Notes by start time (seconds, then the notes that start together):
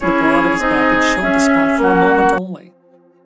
0.00 C#4 E4 G#4 C#5
0.58 C4 D#4 D#5
1.20 C#4 E5
1.77 A#3 F#4 F#5